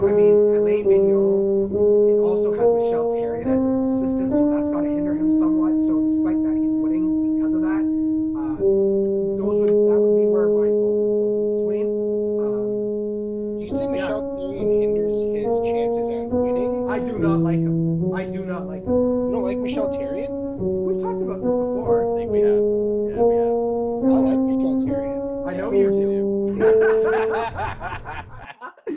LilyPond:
\new Staff \with { instrumentName = "tuba" } { \time 4/4 \tempo 4 = 70 gis4 g4 gis4 ais4 | c'4 d'4 dis'2~ | dis'2 g4 gis4~ | gis1 |
cis'4 gis4 ais4 b4 | e4 fis4 b4 cis'4 | fis4 b8 ais8 gis4 ais4 | c'4 cis'4 g4 a4 | }